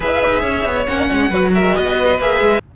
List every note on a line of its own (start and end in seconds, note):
0.00 0.21 E4
0.00 0.86 G#4
0.00 0.40 B4
0.00 0.86 E5
0.23 0.43 D#4
0.40 0.64 C#4
0.40 1.28 C#5
0.64 0.86 B3
0.86 1.10 A#3
0.86 1.31 C#4
0.86 1.52 F#5
1.12 1.30 G#3
1.29 1.73 F#3
1.29 2.19 F#4
1.29 1.51 B4
1.53 1.75 A#4
1.53 1.76 E5
1.75 2.19 B3
1.75 2.59 B4
1.75 2.20 D#5
2.19 2.40 A#3
2.19 2.59 G#4
2.19 2.59 E5
2.40 2.59 G#3